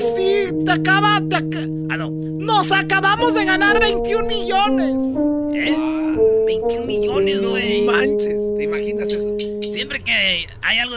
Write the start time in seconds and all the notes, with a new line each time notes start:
0.00 A#3
0.46 D#3
3.19 D#4
3.67 A#3
4.65 C4
5.14 D4
5.65 D#4
6.15 A3
6.62 A#3
6.87 G#3
7.13 G3
7.62 G#3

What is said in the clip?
sí, te acaba... Ah, no. Nos acabamos de ganar 21 millones. ¿Eh? 21 millones, güey. No manches, ¿te imaginas eso? Siempre que hay algo